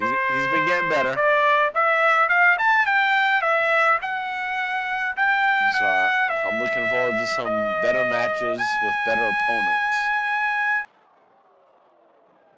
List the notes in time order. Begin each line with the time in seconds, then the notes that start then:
0.01 C5
1.15 D5
1.74 E5
2.28 F5
2.58 A5
2.86 G5
3.41 E5
4.01 F#5
5.16 G5
5.73 F#5
6.29 E5
7.44 D#5
8.57 G#5